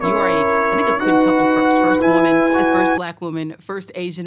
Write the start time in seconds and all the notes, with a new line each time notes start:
0.00 C#4 E4 A#4 C#5
0.98 D#4 F#4 B4 F#5
1.99 E4 G#5
2.53 F#4